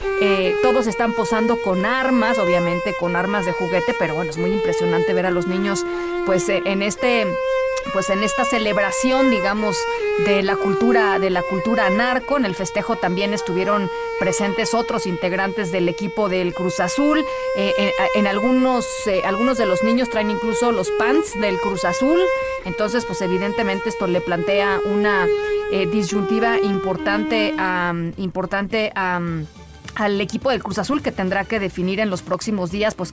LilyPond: \new Staff \with { instrumentName = "violin" } { \time 4/4 \tempo 4 = 69 g'8 gis'8 ais'4 c''4. ais'8~ | ais'4 a'4 f'2 | c''4 cis''4 c''4 ais'8 gis'8 | g'4 c''4 ais'2~ |
ais'2. c''4~ | c''2 cis''8 c''8 ais'4 | gis'8 ais'8 c''4 ais'2 | gis'2 g'4 dis'4 | }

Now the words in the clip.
eh, todos están posando con armas, obviamente con armas de juguete, pero bueno, es muy impresionante ver a los niños pues eh, en este pues en esta celebración, digamos, de la cultura, de la cultura narco, en el festejo también estuvieron presentes otros integrantes del equipo del Cruz Azul. Eh, en, en, algunos, eh, algunos de los niños traen incluso los pants del Cruz Azul. Entonces, pues evidentemente esto le plantea una eh, disyuntiva importante, importante al equipo del Cruz Azul que tendrá que definir en los próximos días, pues